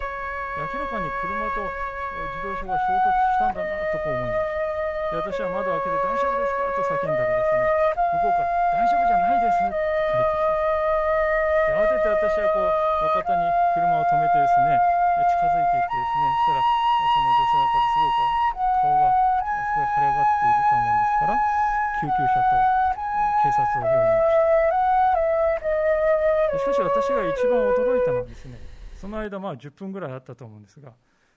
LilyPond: \new Staff \with { instrumentName = "flute" } { \time 4/4 \tempo 4 = 68 cis''2. fis''4 | dis''2 cis''2 | dis''4 f''2 dis''4~ | dis''2. f''4~ |
f''2 ais''2~ | ais''4 fis''4 gis''2~ | gis''4 fis''4 gis''4 e''4 | fis''8 e''8 dis''4 cis''4 b'4 | }